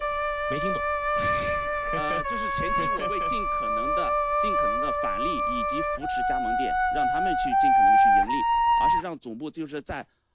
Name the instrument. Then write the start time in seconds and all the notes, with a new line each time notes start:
flute
0.00 D5
2.23 C#5
2.99 D5
6.00 F#5
7.49 G5
8.26 A#5